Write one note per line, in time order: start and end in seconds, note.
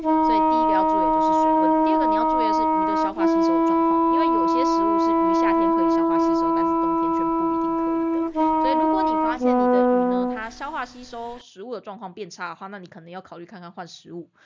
0.00 3.10 D#4
3.12 8.29 E4
8.31 9.34 D#4
9.37 10.40 B3